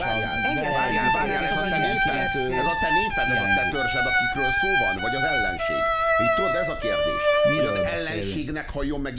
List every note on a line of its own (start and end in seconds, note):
0.00 0.62 G5
0.63 1.25 A5
1.25 2.49 G5
2.52 3.10 A5
3.10 3.72 G5
3.74 4.35 F#5
4.35 4.97 G5
4.98 5.58 F#5
5.58 6.81 E5
6.81 8.05 D5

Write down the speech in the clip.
várjál, a vele várjál, várjál, ez a te néped, ez a te néped, ez a te törzsed, akikről szó van, vagy az ellenség. Így tudod, ez a kérdés. Miről hogy az beszélünk? ellenségnek halljon meg